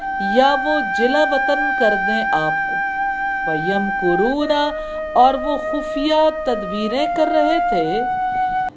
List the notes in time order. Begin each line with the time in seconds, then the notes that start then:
0.00 G5
4.37 D#5
6.96 F5
7.83 F#5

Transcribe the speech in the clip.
یا وہ جلا وطن کر دیں آپ کو۔ ویم کرونا اور وہ خفیہ تدبیریں کر رہے تھے۔